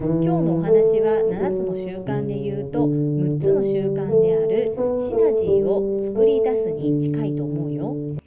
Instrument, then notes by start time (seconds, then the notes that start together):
tuba
0.00 E3
0.65 A3
1.38 F#3
2.06 C#3
2.72 D3
3.42 G3
4.08 A3
4.76 B3
5.11 A3
5.46 G3
6.15 A3
6.79 D3